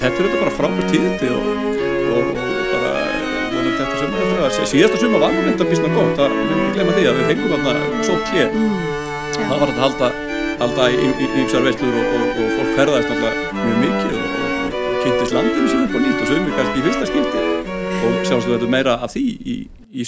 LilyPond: <<
  \new Staff \with { instrumentName = "violin" } { \time 4/4 \tempo 4 = 102 cis''4 dis''2 cis''4 | fis''4 gis''8 fis''8 e''4 dis''4 | cis''4 e''8 b'4 cis''4 d''8 | e''8 fis''4 e''4 fis''4.~ |
fis''4. g''8 a''2 | g''2 fis''4 e''4 | fis''4 d''4 e''4 fis''4 | e''4 d''4 cis''2 | }
  \new Staff \with { instrumentName = "violin" } { \time 4/4 f'4 ais'4 gis'2 | cis''4 dis''4. cis''4 c''8 | a'4. gis'8 fis'8 e'4 fis'8 | g'8 a'2.~ a'8~ |
a'2 d''4 cis''4 | b'4 a'2 b'4 | cis''4 b'4 a'8 g'8 fis'4 | b'8 cis''8 fis'8 gis'8 ais'2 | }
  \new Staff \with { instrumentName = "viola" } { \time 4/4 cis'2 c'4 f'4 | fis'4 dis'4 e'8 gis'8 a'8 gis'8 | fis'8 e'4. d'8 cis'8 b8 a8~ | a8 d'4. cis'8 d'4.~ |
d'4. e'8 fis'4 e'4 | d'4 e'4 d'2 | cis'4 fis'4 e'4 d'4~ | d'8 cis'8 d'8 e'8 fis'2 | }
  \new Staff \with { instrumentName = "cello" } { \time 4/4 ais8 gis8 fis4 gis4 cis4 | ais4 c'4 cis'4 fis8 gis8 | a8 gis8 fis8 e4 a8 g8 fis8 | e8 d4 a4 d4.~ |
d4 d'4 d4 a4 | b4 cis'4 d'4 g4 | ais4 b4 cis'4 d'4 | gis8 ais8 b4 fis2 | }
>>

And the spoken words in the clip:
þetta er þetta bara frábært tíðindi og, og, og bara vonandi þetta sumar eftir að síðasta sumar var nú reynda bísna gott, það meðum ekki gleyma því að við fengum þarna sótt klið Já. það var þetta að halda halda í ýmsar veislur og, og, og fólk ferðaðist náttúrulega mjög mikið og, og, kynntist landinu sínu upp á nýtt og sömur kannski í fyrsta skipti. Og sjálfstu verður meira af því í, í